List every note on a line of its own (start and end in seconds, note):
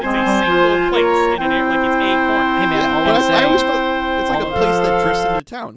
0.00 0.25 G#3
0.00 0.46 C4
0.00 0.92 C5
0.00 0.90 G#5
0.25 0.44 G3
0.44 0.89 F3
0.44 1.37 F4
0.92 1.38 A#3
0.92 1.37 C#5
0.92 1.37 A#5
1.37 4.53 C4
1.37 4.53 E4
1.37 5.40 C5
1.37 4.50 G5
4.50 5.40 F3
4.50 5.40 A4
4.50 5.40 F5